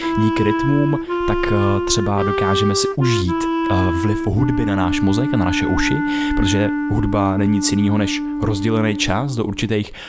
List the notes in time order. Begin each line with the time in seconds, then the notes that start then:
0.00 E4
1.05 F4
2.14 G4
2.98 F4
3.25 E4
4.31 D4